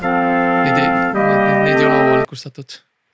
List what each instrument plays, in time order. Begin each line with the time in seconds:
0.00 bassoon F3, clarinet C4, trumpet A4 F5
1.12 bassoon G3, clarinet A#3, trumpet G4 D#5
1.66 bassoon A3, clarinet C4